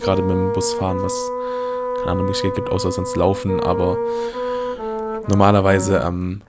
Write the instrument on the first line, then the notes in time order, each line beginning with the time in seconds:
bassoon
0.00 A#3
0.85 B3
3.46 A#3
4.31 B3
4.77 A3
5.22 G#3
5.62 F#3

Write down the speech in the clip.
gerade mit dem Bus fahren, was keine andere Möglichkeit gibt, außer sonst laufen, aber normalerweise ähm,